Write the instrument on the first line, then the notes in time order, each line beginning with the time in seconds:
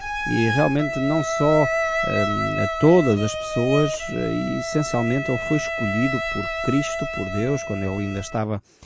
violin
0.00 G#5
0.78 E5
3.16 D#5
3.99 E5